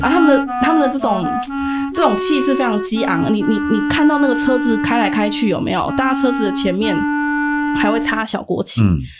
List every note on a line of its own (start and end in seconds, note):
0.00 0.46 C#4
0.46 0.94 B3
0.98 1.21 A3
1.21 1.45 B3
1.46 1.92 C#4
1.92 2.88 F#4
2.91 3.37 C#4
3.37 5.79 D4
5.84 6.78 C#4
6.78 8.23 D4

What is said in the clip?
啊，他们的他们的这种这种气势非常激昂。你你你看到那个车子开来开去有没有？大家车子的前面还会插小国旗，嗯、